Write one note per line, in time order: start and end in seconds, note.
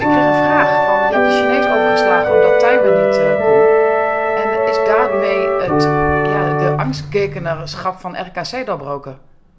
0.00 0.58 D4
0.00 1.12 F#4
0.00 4.53 D5
0.00 1.12 A5
0.58 1.14 C#4
1.12 2.27 B3
1.12 1.69 G4
1.12 2.24 G5
1.70 2.26 A4
2.24 2.81 A3
2.24 3.39 B4
2.24 2.80 F#5
2.81 3.37 G3
2.81 5.66 E5
3.37 5.63 A3
3.37 5.09 A4
4.53 5.66 C#5
5.09 5.65 G4
5.66 6.80 D3
5.66 6.82 F#4
5.66 6.80 A4
5.66 6.79 D5